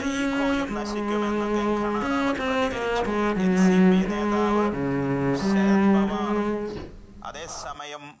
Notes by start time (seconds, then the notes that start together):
0.00 C#4
0.68 G#3
2.01 C#4
2.38 C4
2.71 A#3
3.05 G#3
3.35 F#3
4.07 G#3
4.72 C#3
5.40 G3
6.08 G#3